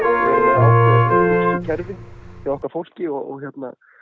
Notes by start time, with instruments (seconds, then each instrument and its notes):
0.00 tuba A#3, trombone F4, horn A#4, trumpet C#5
0.29 horn A4, trumpet C5
0.54 tuba A#2, horn A#4, trumpet C#5
1.07 tuba F3, horn A4, trumpet C5